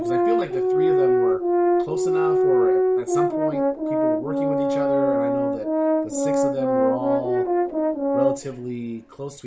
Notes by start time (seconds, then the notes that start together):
0.00 F4
0.49 F#4
1.40 F4
1.88 F#4
3.06 F4
3.30 D#4
3.50 C#4
3.77 D#4
4.22 C#4
5.61 D#4
6.09 C#4
6.55 C4
6.98 C#4
7.24 F#4
7.45 F4
7.72 D#4
7.94 C#4